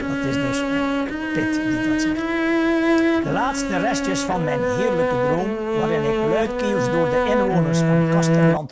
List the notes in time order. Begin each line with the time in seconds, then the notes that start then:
0.00 C#4
1.09 D#4
2.15 E4
3.22 C#4
4.32 B3
5.38 A3
6.45 B3
7.51 E3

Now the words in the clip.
Dat is dus Pit die dat zegt. De laatste restjes van mijn heerlijke droom, waarin ik luidkeels door de inwoners van Kasterland